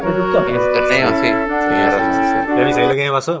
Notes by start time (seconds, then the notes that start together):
0.00 F#3 F#4 A#4 C#5
0.50 B3 B4 D5
0.97 C#4 E4 A4 E5
1.45 D4 F#5
1.96 C#4 E4 G5
2.45 D4 F#4 F#5
2.69 G#4 B4